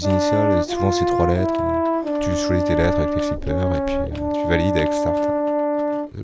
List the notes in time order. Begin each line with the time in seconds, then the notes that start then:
0.02 D4
0.67 F4
1.35 E4
2.03 D4
3.41 C#4
4.11 D4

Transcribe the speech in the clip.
initiales, et souvent c'est trois lettres. hein. Tu choisis tes lettres avec les flippers, et puis euh, tu valides avec Start. Le